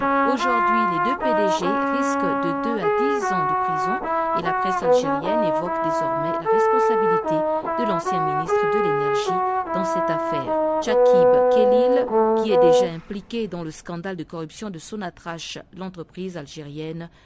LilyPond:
\new Staff \with { instrumentName = "trombone" } { \time 4/4 \tempo 4 = 149 cis'4 f'2 dis'4 | cis'2. gis'4 | fis'2 e'4 fis'4 | b8 cis'8 dis'4 e'2 |
a'2 dis'4 e'4 | fis'4 gis'2 fis'4 | e'2 dis'4 b4~ | b2 a4 b4 | }